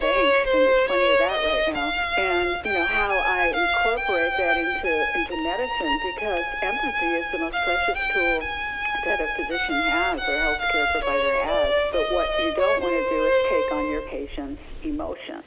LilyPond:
\new Staff \with { instrumentName = "violin" } { \time 4/4 \tempo 4 = 136 cis''4 c''4 cis''4 dis''4 | f''2 g''4 gis''4 | f''4 g''2 gis''4 | ais''2 gis''2~ |
gis''4 f''4 g''4 gis''4~ | gis''4. fis''8 f''4 fis''4 | f''4 cis''4 d''4 dis''4~ | dis''8 cis''8 c''2. | }